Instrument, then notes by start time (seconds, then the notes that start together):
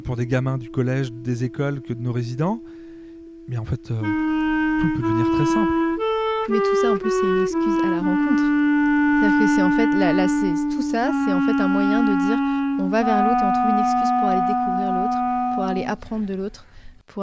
clarinet
0.00 E4
4.00 D#4
4.99 E4
5.97 A4
6.48 G4
7.00 F#4
7.50 E4
7.99 D4
11.00 C#4
12.97 B3